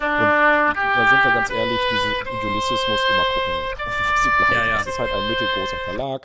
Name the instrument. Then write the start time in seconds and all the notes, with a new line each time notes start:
oboe
0.00 D4
0.74 G4
1.49 B4
2.25 C5
3.78 D5
4.85 C5